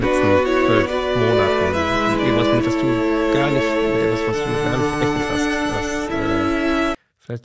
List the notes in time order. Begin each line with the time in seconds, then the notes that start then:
0.00 B3 D4 F#4 B4
0.44 E4 C#5
0.87 F#4 B4 D5
1.31 A3
1.72 G#3 E4 E5
2.18 D5
2.60 A3 A4 C#5
4.32 D3 D4 F#5
5.22 D4
6.07 C#4 E4 E5